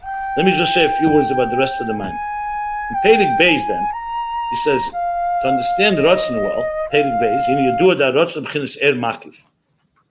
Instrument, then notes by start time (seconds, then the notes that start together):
flute
0.00 G5
1.96 G#5
2.94 G5
3.45 G#5
3.92 A#5
4.92 F5
5.89 D#5
6.89 F5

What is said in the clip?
let me just say a few words about the rest of the Maimon. In Pedig Beis, then, he says, to understand Rotzen well, Pedig Beis, you know, you do that Rotzen B'chinas Er Makif.